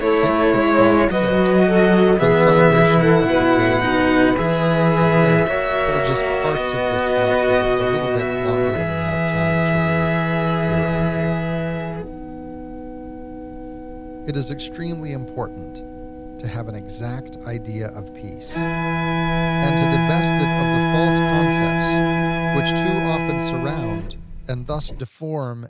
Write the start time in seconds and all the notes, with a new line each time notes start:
0.00 A3 E4 A4 C#5
0.54 G#3 C#5
1.07 F#3 F#4 B4 D#5
1.66 A4
2.18 E3 B3 G#4 E5
2.72 E4
3.00 A4 F#5
3.25 B2 B4
3.80 D#4
4.36 E3 G#4 E5
5.46 A#3 F#4 C#5
6.53 B3 B4 D#5
7.64 B2
8.19 E5
8.74 E3 G#4
12.00 B3 D#4 F#5
18.53 E3 E4 G#5